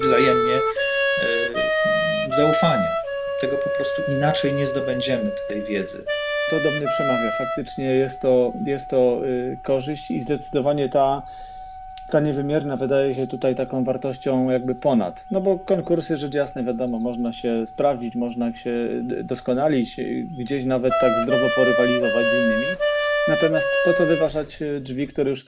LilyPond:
\new Staff \with { instrumentName = "clarinet" } { \time 4/4 \tempo 4 = 79 a'4 cis''4 dis''4 e''4 | cis''1 | d''4 e''4 fis''2~ | fis''1~ |
fis''1~ | fis''1~ | fis''2.~ fis''8 e''8 | d''4 cis''4 d''4 cis''4 | }